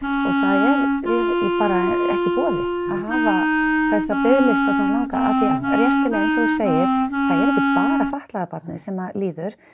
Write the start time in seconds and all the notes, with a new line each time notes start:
0.01 C#4
1.03 F4
3.07 D#4
4.07 C#4
5.09 C4
5.60 C#4
6.09 D#4
6.61 C4
7.09 C#4